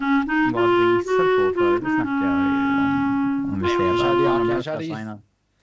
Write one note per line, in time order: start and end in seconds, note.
0.00 0.24 C#4
0.26 0.51 D#4
0.53 1.03 F4
1.03 1.53 F#4
1.53 1.79 F4
1.81 2.03 D#4
2.03 3.57 C#4
3.60 4.62 F4